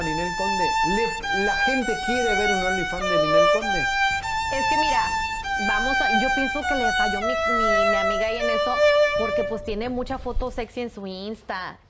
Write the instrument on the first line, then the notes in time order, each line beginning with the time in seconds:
violin
0.00 A5
1.22 G5
1.81 F#5
3.00 D5
3.61 G5
4.22 A5
5.43 G5
6.61 F#5
7.21 E5
8.39 D5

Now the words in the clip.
a Ninel Conde? ¿Le- ¿La gente quiere ver un OnlyFans de Ninel Conde? Es que mira, vamos a, yo pienso que le falló mi, mi, mi amiga ahí en eso, porque pues tiene mucha foto sexy en su Insta.